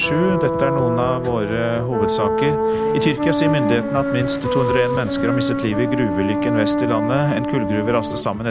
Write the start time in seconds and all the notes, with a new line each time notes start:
0.00 E3
1.90 A3
3.15 D4
3.78 C#4
4.41 B3
5.03 C#4
5.70 D4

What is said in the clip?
sju. Dette er noen av våre hovedsaker. I Tyrkia sier myndighetene at minst 201 mennesker har mistet livet i gruveulykken vest i landet. En kullgruve raste sammen